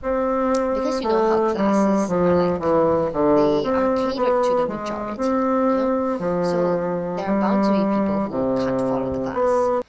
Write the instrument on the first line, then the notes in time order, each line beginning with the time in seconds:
bassoon
0.02 C4
1.03 A3
1.56 G3
2.08 F3
2.59 E3
3.12 D3
3.63 C4
4.16 B3
4.67 G#3
5.16 C4
6.19 F3
7.26 G3
8.30 C3
9.33 B3